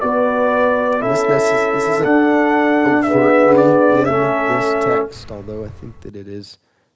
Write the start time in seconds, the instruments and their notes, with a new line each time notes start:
0.00 tuba B3, trombone F#4, horn B4, trumpet D5
1.00 tuba C#4, trombone E4, horn A4, trumpet E5
2.03 trombone D4, tuba D4, trumpet F#5
3.02 trombone B3, horn G#4, trumpet E5
3.56 trumpet D5
4.05 tuba A3, trombone C#4, horn A4, trumpet E5